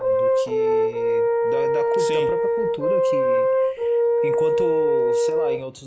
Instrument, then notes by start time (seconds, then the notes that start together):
horn
0.00 C5
0.47 A4
0.92 A#4
2.80 C5
3.77 A#4